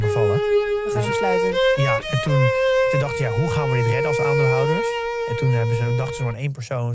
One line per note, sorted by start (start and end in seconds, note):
0.01 1.02 G#4
1.02 1.52 A#4
1.52 1.75 C5
1.75 2.01 C#5
2.02 2.27 D#5
2.27 3.03 C5
3.03 6.34 A#4